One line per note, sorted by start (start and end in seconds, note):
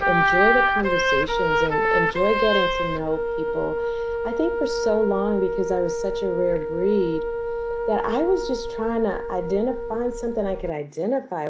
0.00 0.83 G4
0.83 1.26 C5
1.27 1.69 A#4
1.69 2.12 A4
2.14 2.99 C5
2.99 10.70 A#4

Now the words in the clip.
enjoy the conversations and enjoy getting to know people. I think for so long, because I was such a rare breed, that I was just trying to identify something I could identify